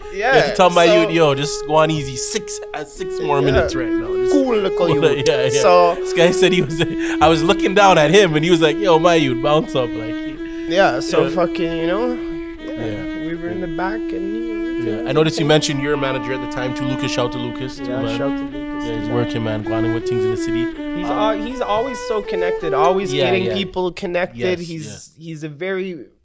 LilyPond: \new Staff \with { instrumentName = "viola" } { \time 4/4 \tempo 4 = 81 gis'1 | fis'4 e'8 fis'8 gis'4 a'4 | fis'4 e'4. dis'8 e'4~ | e'4 dis'4 e'2~ |
e'4 dis'4 e'2~ | e'4 d'2. | cis'4 d'4. e'8 fis'8 e'8 | d'4 b'4 a'8 g'8 fis'4 | }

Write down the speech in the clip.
Yeah, You have to tell my so- youth, yo, just go on easy. Six uh, six more minutes right now. Just Cool little youth. Yeah, yeah. So- this guy said he was. I was looking down at him, and he was like, "Yo, my youth, bounce up." Like, he, Yeah, so Yeah. fucking, you know, yeah, Yeah, we were in the back and you know. yeah. I noticed you changed. mentioned your manager at the time too, Lucas. Shout to Lucas too, Yeah, man. shout to Lucas. yeah, he's too. working, man. Grinding with things in the city. He's Um, al- he's always so connected, always Yeah, getting yeah. people connected. Yes, he's he's a very